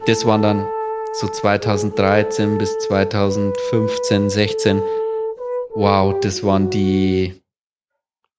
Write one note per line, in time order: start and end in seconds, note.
0.00 1.57 A4
1.59 1.90 G#4
1.90 3.16 A4
3.18 4.42 B4
4.42 5.37 A4
5.37 5.68 B4
5.70 5.99 A4
5.99 6.30 G4
6.31 7.26 F#4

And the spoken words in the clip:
das waren dann so 2013 bis 2015, 16. Wow, das waren die